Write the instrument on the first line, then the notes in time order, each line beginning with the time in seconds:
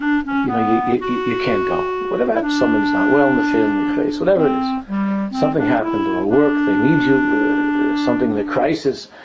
clarinet
0.00 D4
0.24 C#4
0.47 B3
0.99 F#4
2.32 E4
2.41 D4
4.34 C4
4.86 G3
5.30 C4
5.55 D4
5.80 E4
6.27 D4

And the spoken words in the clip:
you know you you, you can't go. Whatever someone's not well in the family face, whatever it is, something happened or work, they need you, uh, something in a crisis,